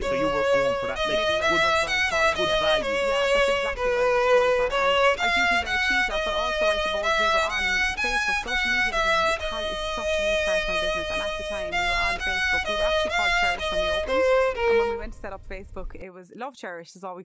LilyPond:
\new Staff \with { instrumentName = "violin" } { \time 4/4 \tempo 4 = 128 cis''2 dis''4 e''4 | fis''8 e''8 dis''4 cis''2 | b'2 cis''4 f''4 | fis''4 dis''2 e''4 |
fis''4 gis''4 fis''4 e''4 | dis''1~ | dis''4 f''4 fis''4 dis''4 | f''4 dis''4 c''4 ais'4 | }